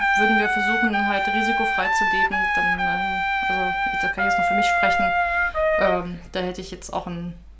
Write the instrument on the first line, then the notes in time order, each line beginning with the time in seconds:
trumpet
0.00 G5
0.43 F#5
0.92 G5
1.82 A5
2.31 G#5
2.77 G5
4.17 F5
5.53 D#5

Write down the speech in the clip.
würden wir versuchen, halt risikofrei zu leben, dann, ähm, also da kann ich jetzt nur für mich sprechen, ähm, da hätte ich jetzt auch ein,